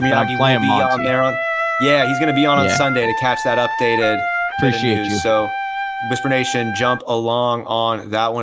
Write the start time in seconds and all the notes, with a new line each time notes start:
0.00 G5
0.97 E5
2.00 F5
3.00 A5
4.00 F5
4.50 G5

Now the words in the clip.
Miyagi will be Monty. on there on. Yeah, he's going to be on on yeah. Sunday to catch that updated Appreciate news. You. So Whisper Nation, jump along on that one.